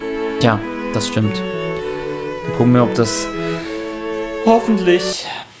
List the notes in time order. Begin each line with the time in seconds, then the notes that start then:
0.00 A3 C#4 E4 A4
0.60 G#3 B3 B4
1.20 F#3 F#4 A4 C#5
1.52 E3
1.80 D3 B4
2.41 E3 E4 G#4
2.74 F#3 A4
3.01 G#3 B4 E5
3.31 E3 G#4
3.64 A3 A4 C#5
4.52 G#3 F#4
4.84 F#3 D5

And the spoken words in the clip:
Ja, das stimmt. Dann gucken wir, ob das hoffentlich